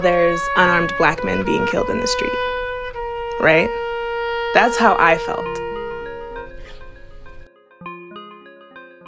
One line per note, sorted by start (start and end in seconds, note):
0.00 1.16 C#5
1.16 1.44 B4
1.44 1.73 A#4
1.75 2.93 B4
2.94 6.47 A#4